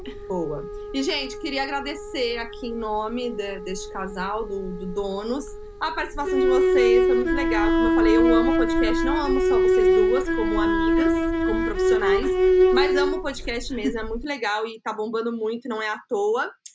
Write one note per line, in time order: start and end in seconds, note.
0.00 6.25 G#4
6.25 7.25 F#4
7.25 9.24 E4
9.24 10.24 F#4
10.25 11.74 E4
11.74 11.99 F#4
12.00 12.22 G4
12.22 13.22 F#4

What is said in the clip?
Boa. E, gente, queria agradecer aqui em nome de- deste casal, do, do Donos, a participação de vocês. Foi muito legal. Como eu falei, eu amo o podcast. Não amo só vocês duas, como amigas, como profissionais, mas amo o podcast mesmo. É muito legal e tá bombando muito, não é à toa.